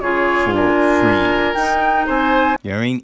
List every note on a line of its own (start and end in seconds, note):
0.00 0.51 C#3
0.00 1.56 F4
0.00 0.54 G#4
0.00 0.51 C#5
0.52 1.55 D4
0.52 2.06 A#4
0.52 1.54 G#5
1.54 2.07 D#4
1.54 2.56 D#4
1.54 2.05 G5
2.06 2.56 C4
2.06 2.56 C5
2.06 2.56 G#5